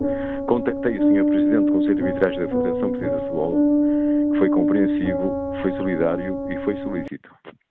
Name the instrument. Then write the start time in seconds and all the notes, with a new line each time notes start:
tuba
0.00 C#4
0.97 D4
2.00 C#4
2.51 B3
3.02 C#4
3.51 D4
5.04 C#4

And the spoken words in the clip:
Contactei o Sr. Presidente do Conselho de Arbitragem da Federação Portuguesa de Futebol, que foi compreensivo, foi solidário e foi solícito.